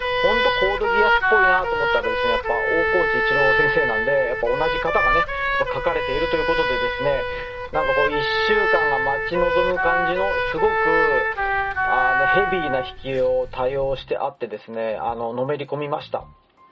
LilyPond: \new Staff \with { instrumentName = "oboe" } { \time 4/4 \tempo 4 = 148 b'2 ais'4 fis'4 | ais'4 b'4 a'2~ | a'2. b'4 | d''4 cis''4 b'2~ |
b'2. c''4 | a'2. b'4 | fis'4 b'4 a'2 | g'4 fis'2. | }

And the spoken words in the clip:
ほんとコードギアスっぽいなと思ったらですね、やっぱ大河内一郎先生なんで、やっぱ同じ方がね、やっぱ書かれているということでですね、なんかこう一週間が待ち望む感じの、すごく、あの、ヘビーな引きを多用してあってですね、あの、のめり込みました。